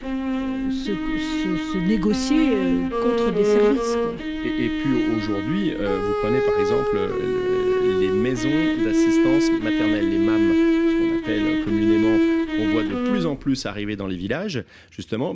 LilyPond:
\new Staff \with { instrumentName = "viola" } { \time 4/4 \tempo 4 = 144 c'2 dis'2~ | dis'4 c'2 ais4 | gis4 ais4 dis'2~ | dis'2 gis'2~ |
gis'4 fis'2. | dis'4 e'2 dis'4 | e'2. dis'4 | e'2 dis'4 b4 | }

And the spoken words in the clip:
euh, se, se- se négocier euh, contre des services, quoi. Et, et puis aujourd'hui, euh, vous prenez par exemple euh, le- les maisons d'assistance maternelle, les MAM. Ce qu'on appelle communément, qu'on voit de plus en plus arriver dans les villages, justement,